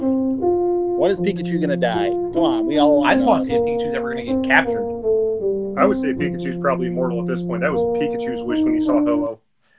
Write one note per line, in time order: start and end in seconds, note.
0.00 0.39 C4
0.41 1.16 F4
1.16 1.93 F3
1.94 2.32 F4
2.34 2.72 E4
2.72 3.09 D4
3.09 3.48 C4
3.49 4.26 A#3
4.27 4.64 C4
4.64 5.02 A#3
5.02 5.40 A3
5.40 5.78 G3
5.78 6.16 C4
6.17 7.71 F3
7.72 8.48 A#3
8.48 8.85 D#4
8.85 9.23 D4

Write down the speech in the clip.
When is Pikachu gonna die? Come on, we all. I just want to see if Pikachu's ever going to get captured. I would say Pikachu's probably immortal at this point. That was Pikachu's wish when he saw Ho-Oh.